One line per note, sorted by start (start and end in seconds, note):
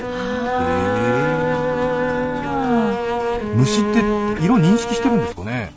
0.00 2.42 B3
2.44 3.40 A#3
3.40 4.37 G#3
4.38 5.32 A#3